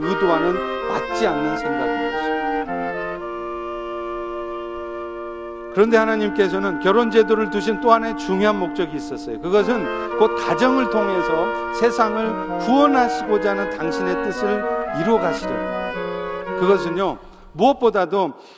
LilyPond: <<
  \new Staff \with { instrumentName = "flute" } { \time 4/4 \tempo 4 = 113 dis''2 f''2 | g''4 f''8 dis''8 d''2~ | d''2. f''4~ | f''1~ |
f''2~ f''8 dis''8 d''4~ | d''2. dis''8 f''8 | fis''4 b'4 cis''4 dis''4 | e''4 dis''4 cis''2 | }
  \new Staff \with { instrumentName = "oboe" } { \time 4/4 ais'4 c''2 ais'4~ | ais'4 a'4 ais'2~ | ais'1~ | ais'1~ |
ais'2 c''4 ais'4~ | ais'1~ | ais'4 gis'4 fis'2 | gis'8 ais'8 b'2 ais'4 | }
  \new Staff \with { instrumentName = "clarinet" } { \time 4/4 g'2 f'8 dis'8 d'4 | dis'8 d'8 c'8 f'2~ f'8~ | f'2. d'4~ | d'1~ |
d'2 c'8 f'4.~ | f'2. dis'4~ | dis'2 cis'4 b4~ | b8 cis'8 dis'8 b8 gis'4 fis'8 f'8 | }
  \new Staff \with { instrumentName = "bassoon" } { \time 4/4 dis'8 d'8 c'8 ais8 a4 ais4 | dis4 f4 ais2~ | ais1~ | ais1~ |
ais2 a4 ais4~ | ais2. fis8 f8 | dis4 gis4 ais4 b8 ais8 | gis4 fis4 f4 fis4 | }
>>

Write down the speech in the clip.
의도와는 맞지 않는 생각인 것입니다. 그런데 하나님께서는 결혼 제도를 두신 또 하나의 중요한 목적이 있었어요. 그것은 곧 가정을 통해서 세상을 구원하시고자 하는 당신의 뜻을 이루어 가시려는 거예요. 그것은요, 무엇보다도